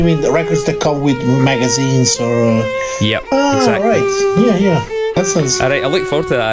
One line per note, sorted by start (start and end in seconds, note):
0.02 1.07 G#4
1.07 2.15 A#4
2.15 3.23 C5
3.25 3.52 A#4
3.53 3.79 G#4
3.79 4.59 G4
4.59 4.86 A#4
4.88 5.14 A4
5.14 5.39 G4
5.39 6.47 F#4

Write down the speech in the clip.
you mean the records that come with magazines or? Uh, yep, ah, exactly. right. Yeah, yeah. That sounds. All right, I look forward to that.